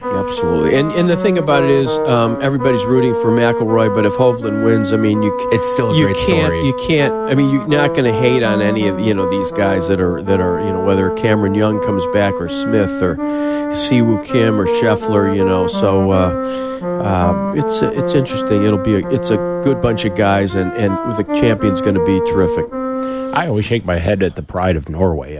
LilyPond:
\new Staff \with { instrumentName = "bassoon" } { \time 4/4 \tempo 4 = 82 b8 ais8 gis8 fis8 e8 dis8 cis8 b8 | ais4 b4 cis'4 b4~ | b4. a8 gis8 e8 a8 g8 | fis8 b8 e4 a2 |
b4 cis'4 d'4. c'8 | ais8 a8 ais8 g8 c'4 f8 g8 | a8 f8 c'4 f2 | f'8 e'8 d'8 c'8 ais4 c'4 | }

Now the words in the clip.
Absolutely, and and the thing about it is, um, everybody's rooting for McIlroy, but if Hovland wins, I mean, you It's still a you great can't, story. You can't. I mean, you're not going to hate on any of you know these guys that are that are you know whether Cameron Young comes back or Smith or Si Woo Kim or Scheffler. You know, so. Uh, um, it's it's interesting. It'll be a, it's a good bunch of guys, and and the champion's going to be terrific. I always shake my head at the pride of Norway.